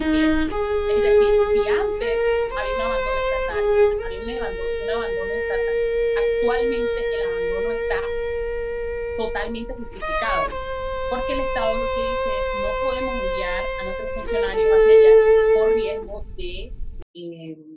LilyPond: \new Staff \with { instrumentName = "viola" } { \time 4/4 \tempo 4 = 120 dis'4 gis'2. | ais'4 c''2 gis'4 | ais'1~ | ais'1~ |
ais'1 | dis''8 cis''8 c''2.~ | c''1~ | c''8 ais'8 a'2. | }